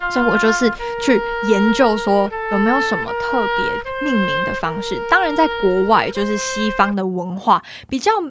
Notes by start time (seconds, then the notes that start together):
0.00 F4
0.78 A#4
2.30 A4
3.07 A#4
3.84 C5
4.64 A#4
6.15 C5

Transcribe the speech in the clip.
所以我就是去研究说有没有什么特别命名的方式。当然，在国外就是西方的文化比较